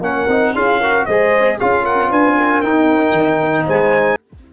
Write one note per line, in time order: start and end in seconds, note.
0.00 0.26 A#3
0.00 0.28 C#4
0.00 0.54 A#4
0.00 0.55 F#5
0.27 0.53 C4
0.27 0.55 D#4
0.54 1.06 C#4
0.54 0.81 F4
0.54 0.80 G#4
0.54 1.05 F5
0.80 1.09 F#4
0.80 1.06 A#4
1.05 1.59 G#3
1.05 1.60 G#4
1.05 1.57 C5
1.05 1.57 D#5
1.57 2.11 C#4
1.57 2.64 F4
1.57 1.82 G#4
1.57 1.85 F5
1.82 2.08 A#4
1.82 2.11 F#5
2.09 2.63 D4
2.09 2.35 B4
2.09 2.61 G#5
2.36 3.66 A#4
2.61 3.11 D#4
2.61 4.16 D#4
2.61 3.65 G5
3.11 3.63 D#3
3.66 4.16 G#3
3.66 4.16 C5
3.66 4.16 G#5